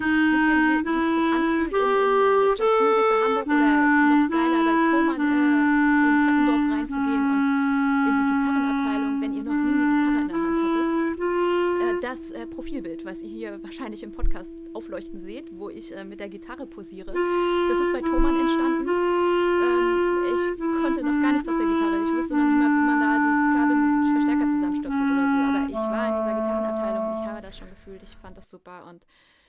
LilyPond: \new Staff \with { instrumentName = "clarinet" } { \time 4/4 \tempo 4 = 70 dis'4 e'4 g'4 a'4 | d'4 e'4 d'2 | cis'2. d'4 | e'4 f'4 e'2~ |
e'1 | f'4 e'4 f'2 | e'8 d'8 e'4 d'2~ | d'4 cis'4 a2 | }